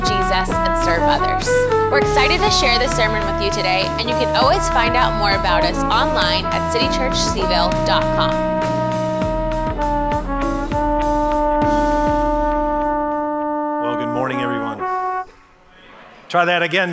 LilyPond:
\new Staff \with { instrumentName = "trombone" } { \time 4/4 \tempo 4 = 126 fis'4 e'4 d'8 fis'8 b'8 a'8 | gis'4 fis'4 e'2~ | e'8 dis'4 e'2 dis'8 | cis'8 dis'4 e'2 dis'8~ |
dis'1~ | dis'8 d'4 cis'4 d'4.~ | d'1~ | d'2 cis'4 fis'4 | }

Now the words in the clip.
Jesus and serve others. We're excited to share this sermon with you today, and you can always find out more about us online at citychurchcville.com. Well, good morning, everyone. Try that again.